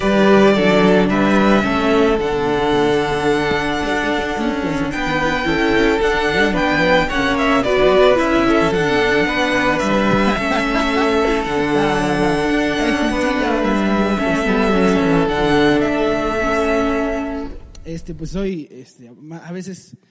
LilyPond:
<<
  \new Staff \with { instrumentName = "violin" } { \time 4/4 \tempo 4 = 110 d''2 e''2 | fis''1~ | fis''4 g''2 fis''4 | g''4 fis''8 e''8 d''4 e''4 |
fis''2 e''2~ | e''4 fis''2.~ | fis''4 e''2. | fis''4 e''2. | }
  \new Staff \with { instrumentName = "violin" } { \time 4/4 b'4 a'4 b'4 a'4~ | a'1~ | a'4 b'4 a'2 | b'4 cis''4 b'4. a'8~ |
a'4 b'2 a'4~ | a'1 | b'2 a'2~ | a'1 | }
  \new Staff \with { instrumentName = "viola" } { \time 4/4 g'4 d'2 cis'4 | d'1~ | d'2 e'4 d'4~ | d'4 cis'4 fis'4 e'4 |
d'2. cis'4~ | cis'4 d'2.~ | d'2 cis'8 b8 cis'4 | d'2 cis'2 | }
  \new Staff \with { instrumentName = "cello" } { \time 4/4 g4 fis4 g4 a4 | d2. d'4 | cis'4 b4 cis'4 d'4 | b4 ais4 b4 cis'4 |
d'4 b4 g4 a4~ | a4 d2 d'8 cis'8 | b8 a8 g4 a8 g8 fis8 e8 | d4 a2. | }
>>